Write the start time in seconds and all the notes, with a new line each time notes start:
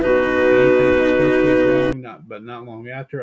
0.00 B2 D#4 F#4 B4